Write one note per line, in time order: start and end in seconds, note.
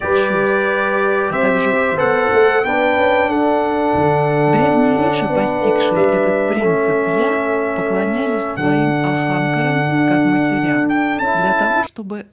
0.00 1.32 G3
0.00 1.97 G4
0.00 1.32 B4
0.00 1.31 D5
1.31 1.95 C4
1.31 2.64 C5
1.31 1.97 E5
1.95 2.28 B3
1.95 2.63 A4
1.95 2.64 F#5
2.32 2.64 A3
2.63 2.97 B3
2.63 6.59 D4
2.63 3.28 B4
2.63 3.29 G5
2.97 3.27 C#4
3.27 3.93 D4
3.27 5.26 A4
3.27 5.93 F#5
3.94 4.60 D3
4.62 4.95 D4
4.97 5.29 C#4
5.29 5.61 B3
5.29 6.57 B4
5.61 5.94 A3
5.95 6.58 G3
5.95 8.56 E5
6.57 8.56 A3
6.57 8.59 C#4
6.57 11.84 A4
8.56 9.88 D3
8.56 11.23 D4
8.56 10.87 F#5
9.89 11.19 D4
10.88 11.18 G5
11.18 11.85 C#4
11.18 11.87 E4
11.18 11.84 A5